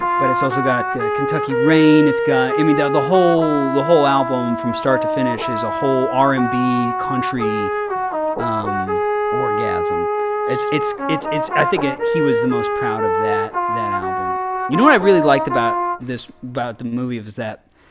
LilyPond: \new Staff \with { instrumentName = "trombone" } { \time 4/4 \tempo 4 = 120 f'4 fis'4 gis'4 ais'4~ | ais'4 gis'4~ gis'16 fis'8 e'4~ e'16~ | e'4.~ e'16 dis'4 e'4~ e'16~ | e'8. fis'2 gis'4 fis'16~ |
fis'16 dis'8 e'8 fis'8 gis'2~ gis'16~ | gis'2 cis'8 dis'8 f'8 cis'8 | ais'4 gis'4 a'4 f'4 | fis'4. f'8 dis'4 f'4 | }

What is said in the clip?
But it's also got uh, Kentucky Rain. It's got I mean the, the whole the whole album from start to finish is a whole R and B country um, orgasm. It's it's it's it's I think it, he was the most proud of that that album. You know what I really liked about this about the movie is that